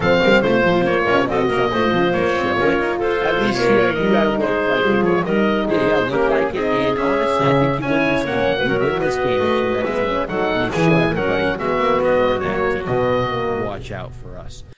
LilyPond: <<
  \new Staff \with { instrumentName = "oboe" } { \time 4/4 \tempo 4 = 140 f''4 c''4 cis''4 dis''4~ | dis''4 cis''2 c''4~ | c''16 cis''4 dis''4 c''4. cis''16~ | cis''16 dis''4 c''4 ais'8 gis'8 dis''8.~ |
dis''16 e''2 gis''4 fis''8.~ | fis''8 e''8 dis''2 e''4 | fis''4 gis''4 fis''4 e''4 | dis''4 cis''4 dis''2 | }
  \new Staff \with { instrumentName = "clarinet" } { \time 4/4 a'8 ais'8 c''4. ais'8 a'8 ais'8 | c''2 ais'4 a'4~ | a'16 ais'2 gis'4.~ gis'16~ | gis'16 ais'4 gis'4 g'4 gis'8.~ |
gis'2~ gis'16 cis''4.~ cis''16 | b'16 ais'8. b'2. | a'4 gis'4 ais'4 fis'4~ | fis'1 | }
  \new Staff \with { instrumentName = "horn" } { \time 4/4 c'4 f'2 fis'4 | f'1~ | f'4~ f'16 dis'2 f'8.~ | f'16 dis'2 cis'4 dis'8.~ |
dis'16 cis'2 e'4 cis'8. | fis'2. b8 cis'8 | dis'4 e'4 cis'4 b4~ | b4 ais4 b4 ais4 | }
  \new Staff \with { instrumentName = "double bass" } { \time 4/4 f8 g8 a8 f8 ais8 cis'8 c'8 ais8 | a8 f8 ais8 c'8 cis'8 dis'8 f'4~ | f'16 ais4 g4 gis4 g8 f16~ | f16 g4 gis4 ais4 c'8.~ |
c'16 cis'4 cis4 cis'4 ais8.~ | ais16 fis8. b4 a4 gis4 | fis4 e4 fis4 gis8 ais8 | b4 fis4 b,2 | }
>>